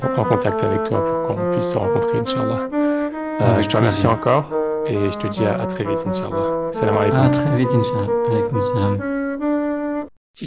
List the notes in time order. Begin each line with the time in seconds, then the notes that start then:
0.01 C4
0.21 B3
0.45 A3
0.91 E3
1.34 F3
1.81 A#3
2.24 C4
2.70 D4
3.11 D#4
4.49 D#3
4.92 G#3
5.35 F#3
5.83 E3
6.04 F#3
6.29 E3
6.73 A3
7.17 D4
7.61 B3
8.05 A#3
8.51 B3
8.97 C#4
9.38 D4